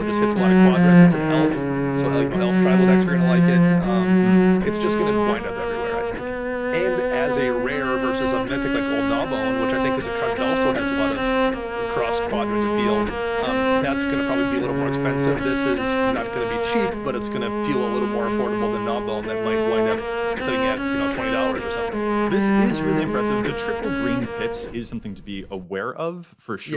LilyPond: \new Staff \with { instrumentName = "cello" } { \time 4/4 \tempo 4 = 78 gis8 fis8 f8 dis8 cis4 fis4 | f4 fis4 gis4 ais4 | b2 c'4 cis'4 | c'4 ais8 c'8 cis'8 c'8 ais4 |
gis4 ais8 c'8 cis'4 cis4 | cis'8 c'8 ais4 gis2~ | gis4 a4 ais8 c'8 cis'8 c'8 | ais8 gis8 g8 dis8 gis8 ais8 cis'8 ais8 | }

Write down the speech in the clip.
It just hits a lot of quadrants. It's an elf So uh, you know, elf tribal decks are going to like it. Um, mm. It's just going to wind up everywhere, I think. And as a rare versus a mythic like Old Gnawbone, which I think is a card that also has a lot of cross quadrant appeal, um, that's going to probably be a little more expensive. This is not going to be cheap, but it's going to feel a little more affordable than Gnawbone that might wind up sitting at you know twenty dollars or something. This is really impressive. The triple green pips is something to be aware of for sure.